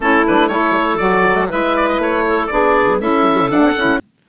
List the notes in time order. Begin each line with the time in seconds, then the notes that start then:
0.00 A3 C#4 E4 A4
0.26 D4 B4
0.47 E4 A4 C#5
0.97 F#3 F#4 D5
1.48 G#3 E4 B4 E5
1.76 D5
1.88 D#5
1.98 A3 C#5
2.28 A4
2.46 B3 D4 G#4 D5
2.99 C#4 E4 A4 E5
3.50 D4 F#5
3.77 C#4 E4